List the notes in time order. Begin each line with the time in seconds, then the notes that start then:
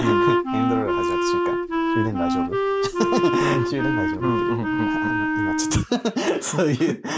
0.02 F4
0.43 C4
0.84 F4
1.68 E4
2.10 C4
2.49 G4
2.92 F4
3.74 D#4
4.18 F4
4.59 D#4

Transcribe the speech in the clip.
エンドロール始まった瞬間、充電大丈夫？充電大丈夫、うんうんうんあの、今ちょっと、 そういう、